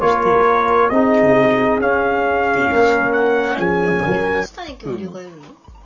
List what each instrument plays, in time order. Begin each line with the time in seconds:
0.00 tuba A#3, trombone F4, horn A#4, trumpet C#5
0.89 tuba C4, trombone D#4, horn G#4, trumpet D#5
1.79 tuba C#4, trombone C#4, trumpet F5
2.70 tuba A#3, horn A#4
3.12 trumpet F#5
3.58 tuba F3, horn G#4, trumpet G#5
4.03 tuba F#3, horn A#4